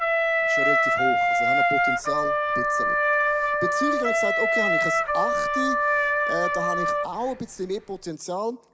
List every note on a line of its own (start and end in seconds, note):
0.00 0.97 E5
0.97 1.99 F5
2.04 4.04 D5
4.04 5.05 E5
5.07 7.10 D5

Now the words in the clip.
Das ist schon relativ hoch, also ich habe noch Potenzial, ein bisschen. Bezüglich habe ich gesagt, okay, habe ich ein 8, äh, da habe ich auch ein bisschen mehr Potenzial.